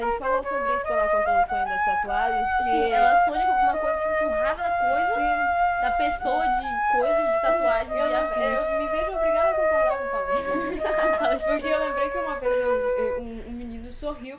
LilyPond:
\new Staff \with { instrumentName = "flute" } { \time 4/4 \tempo 4 = 145 ais'8 c''8 cis''4 dis''4 f''8 fis''8 | gis''4 fis''2 f''4 | fis''4 dis''2 f''4~ | f''2. fis''4 |
gis''4 e''2 dis''4~ | dis''2 e''4 dis''4 | cis''2 dis''4 e''8 dis''8 | cis''2 b'2 | }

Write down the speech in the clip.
gente falou sobre isso quando ela contou o sonho das tatuagens. Que... Assim, ela sonha com alguma coisa, fica com raiva da coisa, Sim. da pessoa, de coisas, de tatuagens eu, e eu afins. me vejo obrigada a concordar com o assim, Porque eu lembrei que uma vez eu, eu- um, um menino sorriu